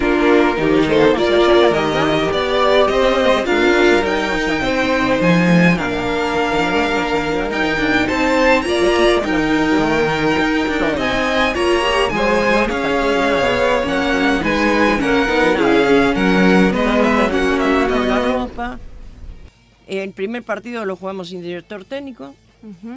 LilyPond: <<
  \new Staff \with { instrumentName = "violin" } { \time 4/4 \tempo 4 = 104 ais'4. c''8 d''4 dis''4 | d''4 dis''4 f''4 g''4~ | g''4 gis''4 f''2~ | f''4 g''4 a''4 ais''4 |
g''2. gis''4 | ais''4 gis''4 f''2 | fis''4 gis''4 fis''4 f''4 | fis''4 dis''8 e''8 fis''8 e''8 dis''4 | }
  \new Staff \with { instrumentName = "violin" } { \time 4/4 f'4 g'8 a'8 ais'2 | d''4 c''4 ais'2 | c''2 ais'2~ | ais'2 c''4 d''4 |
ais'2. dis''4 | cis''4 c''4 cis''2~ | cis''4 b'4 ais'4 gis'4 | ais'4 b'4 fis'2 | }
  \new Staff \with { instrumentName = "viola" } { \time 4/4 d'4 dis'4 f'4 g'4~ | g'2 f'4 dis'4~ | dis'2 d'2~ | d'4 dis'2 f'4 |
dis'1 | f'8 g'8 gis'2. | cis'4 dis'4 cis'8 dis'8 e'8 cis'8~ | cis'4 b4 cis'4 b4 | }
  \new Staff \with { instrumentName = "cello" } { \time 4/4 ais4 dis4 ais4 dis4 | b4 c'4 d'4 dis'4 | c'4 f4 ais2~ | ais4 dis'8 d'8 c'4 ais4 |
dis'4 dis4 dis'8 d'8 c'4 | ais4 gis4 cis'4~ cis'16 b8. | ais4 gis4 ais8 b8 cis'4 | fis4 gis4 ais4 b4 | }
>>